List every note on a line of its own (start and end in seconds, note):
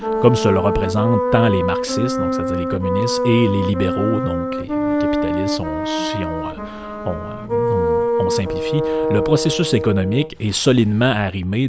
0.00 0.93 A3
0.93 1.86 B3
1.86 2.80 C4
2.80 3.72 B3
3.72 4.65 C4
4.67 5.60 D4
5.60 6.54 D#4
6.56 7.48 G#3
7.48 8.42 A#3
8.42 10.30 D#3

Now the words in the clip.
comme se le représentent tant les marxistes, donc c'est-à-dire les communistes, et les libéraux, donc les capitalistes, si on, euh, on, simplifie, le processus économique est solidement arrimé,